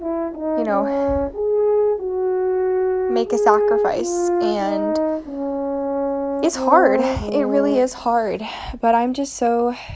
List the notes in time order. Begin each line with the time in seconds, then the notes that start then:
0.00 E4
0.33 D#4
0.66 C#4
1.33 G#4
1.98 F#4
3.26 G#4
3.95 F4
4.57 D#4
5.25 C#4
6.53 C4
7.18 G#3